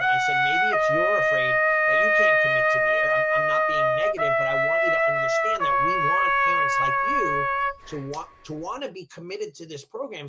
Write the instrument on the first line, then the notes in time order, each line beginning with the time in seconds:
trumpet
0.00 F#5
0.72 D#5
4.17 E5
5.59 C#5